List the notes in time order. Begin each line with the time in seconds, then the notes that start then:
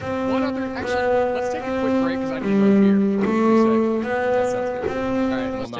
0.00 C4
0.83 B3
1.60 C4
2.41 G3
3.24 A3
4.03 B3
4.87 C4